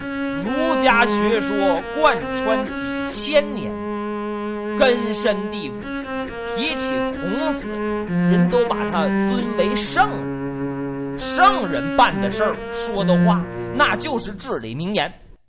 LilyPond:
\new Staff \with { instrumentName = "cello" } { \time 4/4 \tempo 4 = 134 cis'4 c'4 gis4 cis'4 | ais4 c'4 cis'4 gis4~ | gis1~ | gis4 cis'8 c'8 ais4 c'4 |
cis'4 gis4 f4 ais8 gis8 | g4 gis4 cis2~ | cis4 c'4 cis'4 g8 a8 | ais4 f4 ais,2 | }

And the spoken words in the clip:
儒家学说贯穿几千年呢，根深蒂固。提起孔子，人都把他尊为圣人。圣人办的事儿、说的话，那就是至理名言，